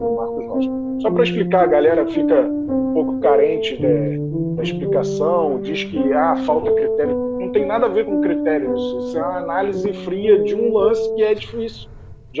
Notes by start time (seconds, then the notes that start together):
0.00 A#3
0.53 C4
1.07 F3
1.59 F4
1.87 E4
2.13 D4
2.68 C4
3.21 A3
3.78 D3
4.30 E3
4.61 F3
4.83 G3
5.95 C4
6.48 B3
6.62 A3
7.02 B3
7.55 C#4
8.09 D4
8.64 B3
9.16 C#4
9.71 F#3
10.22 G#3
10.79 A3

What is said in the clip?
para o Marcos Rocha. Só para explicar, a galera fica um pouco carente de, da explicação, diz que ah, falta critério. Não tem nada a ver com critério isso. Isso é uma análise fria de um lance que é difícil de